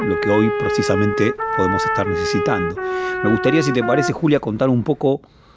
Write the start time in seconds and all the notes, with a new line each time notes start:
0.00 G#4
1.38 A4
2.04 G#4
2.76 F#4
3.80 F4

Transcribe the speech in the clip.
lo que hoy precisamente podemos estar necesitando. Me gustaría, si te parece, Julia, contar un poco,